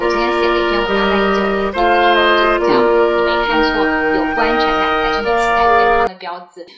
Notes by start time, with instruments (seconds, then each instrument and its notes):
0.00 bassoon A#3, clarinet F4, oboe A#4, flute D5
0.85 bassoon G3, clarinet G4, flute D#5
1.72 bassoon A3, clarinet F4, oboe C5, flute F5
2.14 flute D#5
2.59 bassoon A#3, oboe A#4, flute D5
3.47 bassoon D#3, clarinet D#4, flute G5
4.35 bassoon D#4, clarinet A#4, oboe D#5
5.23 bassoon A#3, oboe D5, flute F5
5.65 clarinet G#4